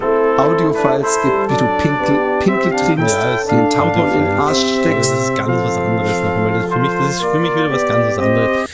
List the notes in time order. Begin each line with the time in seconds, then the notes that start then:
0.00 A3 C4 E4 A4
0.74 D4 B4
1.00 E4 A4 C5
1.24 G3
1.48 F#3 D4 D5
1.99 B3 G4
2.47 C4 E5
2.71 D4 F5
2.97 C#4 E4 A4 G5
3.45 D4 F5
3.94 B3 G4
4.44 C4 E5
4.94 C3
5.42 F3 A4 F5
6.70 F4 C5
7.19 A#3 A#4 D5
7.69 B3 G4 D5
8.16 C4 C5 D#5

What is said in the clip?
Audiofiles gibt, wie du Pinkel, Pinkel trinkst, einen sind Tampon in den. Arsch steckst. Das ist ganz was anderes noch einmal. Das für mich, das ist für mich wieder was ganz was anderes,